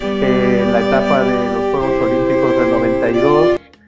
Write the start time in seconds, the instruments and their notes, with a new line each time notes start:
0.00 cello G3, viola B3, violin G4 D5
1.78 cello C3, viola E4, violin C5
3.13 viola F4, violin D5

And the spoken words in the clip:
eh, en la etapa de los Juegos Olímpicos del 92.